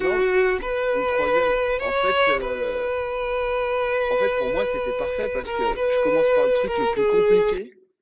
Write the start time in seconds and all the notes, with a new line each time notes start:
0.00 F#4
0.61 B4
1.79 C#5
2.41 B4
5.45 A#4
5.76 B4
6.67 A#4
6.96 G#4